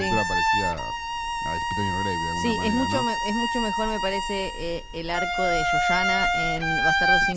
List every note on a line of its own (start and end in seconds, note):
0.00 0.73 A5
0.77 5.13 A#5
5.13 6.60 F5
6.61 7.33 G5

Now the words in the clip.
estructura parecida a Spit on Your Grave, de alguna Sí, manera. es mucho, es mucho mejor, me parece, eh, el arco de Yoyana en Bastardo sin